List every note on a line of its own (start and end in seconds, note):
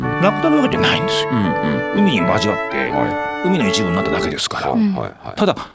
0.00 0.73 D3
0.00 0.73 F#4
0.00 3.98 A4
0.00 0.72 D5
0.72 1.46 A3
0.72 1.44 E4
0.72 1.43 C#5
1.43 2.18 B3
1.43 2.15 D4
1.43 2.16 D5
2.15 2.89 C#4
2.15 2.87 E4
2.15 2.69 E5
2.69 2.87 G5
2.89 3.61 D4
2.89 3.59 D4
2.89 3.59 F#5
3.59 4.32 A3
3.59 4.32 C#4
3.59 4.31 E5
3.98 4.32 G4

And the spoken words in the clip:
なくなるわけじゃないんですよ、海に交わって、はいはい、海の一部になっただけですから、ただ